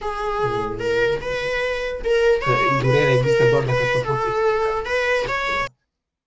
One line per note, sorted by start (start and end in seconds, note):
0.01 0.79 G#4
0.79 1.20 A#4
1.21 2.02 B4
2.04 2.41 A#4
2.41 2.81 C#5
2.83 3.23 B4
3.23 3.64 A#4
3.67 4.04 B4
4.04 4.85 A4
4.85 5.26 B4
5.28 5.67 C#5